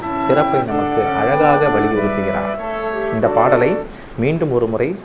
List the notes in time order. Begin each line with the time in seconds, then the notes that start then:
0.00 C#4 E4 E5 A5
0.34 G5
0.67 D4 A4 D5 F#5
1.02 C#4
1.29 B3 D4 G5
1.62 A3 F#5
1.93 G3 B4 E5
2.57 A3 A4 C#5
2.92 G4
3.17 D3 F#4 D5
3.24 A4